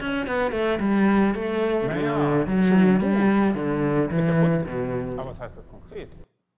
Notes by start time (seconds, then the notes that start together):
0.00 C#4
0.26 B3
0.51 A3
0.80 G3
1.34 A3
1.93 D3
2.46 F#3
3.00 G3
3.54 D3
4.10 E3
4.65 B2